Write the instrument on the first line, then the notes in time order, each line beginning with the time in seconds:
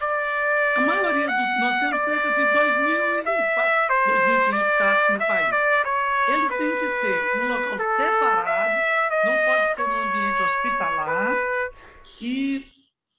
trumpet
0.00 D5
1.27 F#5
1.92 D5
3.25 E5
3.89 C5
4.51 D5
5.19 E5
5.51 D5
5.84 C#5
6.50 B4
7.78 A4
8.45 E5
9.10 D#5
9.77 C#5
11.06 B4